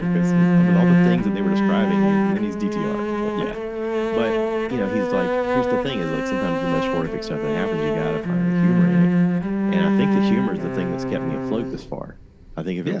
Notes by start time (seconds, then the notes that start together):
0.00 F3
1.18 G3
2.37 G#3
3.53 A3
4.70 B3
5.87 C4
7.05 A3
8.24 F3
9.41 G3
10.57 C3